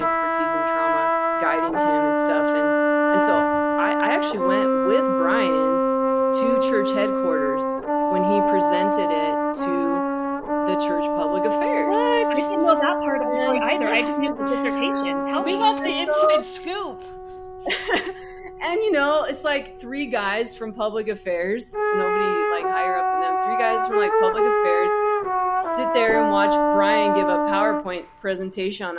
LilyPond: \new Staff \with { instrumentName = "trombone" } { \time 4/4 \tempo 4 = 69 e'2 d'2~ | d'4 c'2.~ | c'4 d'2 cis'4 | d'1~ |
d'8 cis'2 fis'4.~ | fis'1~ | fis'4 gis'4 fis'4. gis'16 a'16 | gis'4 fis'8 e'8 d'2 | }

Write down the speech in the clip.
expertise in trauma guiding him and stuff. And, and so I, I actually went with Brian to church headquarters when he presented it to the church public affairs. What? I didn't know that part of the story either. I just knew the dissertation. Tell we me. We want the inside scoop. and you know, it's like three guys from public affairs, nobody like higher up than them. Three guys from like public affairs sit there and watch Brian give a PowerPoint presentation